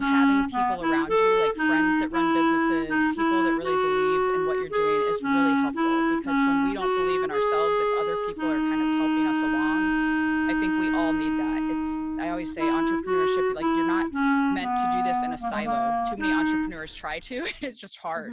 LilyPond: \new Staff \with { instrumentName = "clarinet" } { \time 4/4 \tempo 4 = 115 cis'4 b8 e'8 a'4 dis'4 | e'4. dis'8 e'4 fis'4~ | fis'4 gis'4 cis'4 e'4 | cis'4 fis'4 gis'2 |
dis'1~ | dis'1 | e'4 fis'4 e'4 cis'4 | b4. ais16 gis16 ais4 dis'4 | }